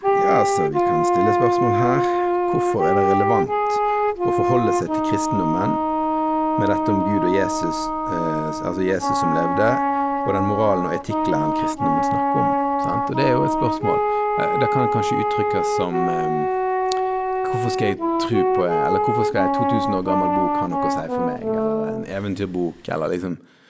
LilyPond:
\new Staff \with { instrumentName = "saxophone" } { \time 4/4 \tempo 4 = 87 g'4 f'2. | g'4 gis'4 f'4 dis'4~ | dis'1~ | dis'4 cis'2. |
dis'4 cis'2 dis'4 | gis'2. fis'4~ | fis'2 e'8 fis'8 gis'4 | cis'4 d'4 cis'8 b8 a4 | }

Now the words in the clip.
Ja, så vi kan stille spørsmål her. Hvorfor er det relevant å forholde seg til kristendommen med dette om Gud og Jesus, eh, altså Jesus som levde, og den moralen og etikklæren kristendommen snakker om? Sant? Og det er jo et spørsmål. Eh, det kan kanskje uttrykkes som eh, Hvorfor skal jeg tro på Eller hvorfor skal en 2000 år gammel bok ha noe å si for meg? Eller en eventyrbok? Eller liksom